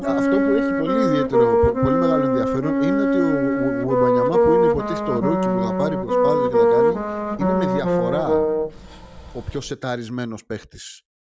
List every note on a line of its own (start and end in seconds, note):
0.00 0.85 C#4
0.85 1.28 C4
1.32 1.73 A#3
1.73 2.60 C4
2.60 3.87 C#4
3.87 4.30 B3
4.31 4.75 A#3
4.76 5.20 G#3
5.20 6.06 F#3
6.06 6.50 B3
6.51 6.93 A#3
6.93 7.37 G#3
7.39 7.82 F#3
7.82 8.25 F3
8.25 8.68 D#3